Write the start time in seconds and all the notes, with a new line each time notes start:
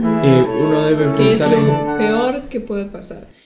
0.00 E3 E4 G#4 E5
0.45 A3 A4 C#5
0.92 C#4 E4 A4
1.15 G3
1.37 F#3 D4 A4 D5
1.63 E3
1.82 D3 F#5